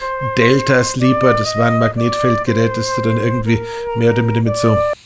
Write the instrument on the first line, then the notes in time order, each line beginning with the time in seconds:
flute
0.00 C5
1.00 D5
1.44 D#5
1.96 D5
2.46 C5
3.45 A#4
4.45 D5